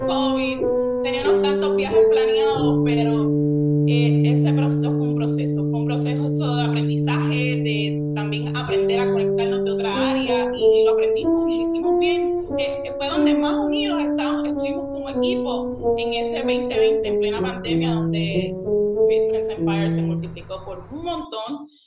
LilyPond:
\new Staff \with { instrumentName = "tuba" } { \time 4/4 \tempo 4 = 95 c'4 b4 g4 a4 | d1~ | d1~ | d4.~ d16 g2 c'16~ |
c'16 b8 a4 e'4 f'4 cis'16~ | cis'8. d'2~ d'16 cis'4 | b4 ais4 b8 a8 gis8 fis8 | e4 fis8 gis8 a4 e4 | }